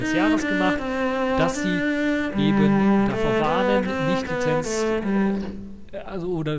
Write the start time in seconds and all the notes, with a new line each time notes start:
0.00 D#4
0.41 D4
0.78 C4
1.54 D4
2.33 G3
3.12 A3
3.45 B3
3.86 C4
4.26 B3
4.64 A3
5.03 G3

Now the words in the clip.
des Jahres gemacht, dass sie eben davor warnen, nicht Lizenz, äh, also oder